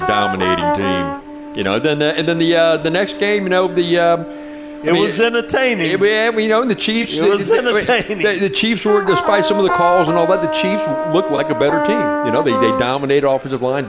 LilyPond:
\new Staff \with { instrumentName = "trombone" } { \time 4/4 \tempo 4 = 149 fis'4 e'8 d'8 cis'4 d'4~ | d'1~ | d'1~ | d'1~ |
d'1~ | d'2 g'8 f'8 dis'4 | f'4 dis'2.~ | dis'4 d'2 c'4 | }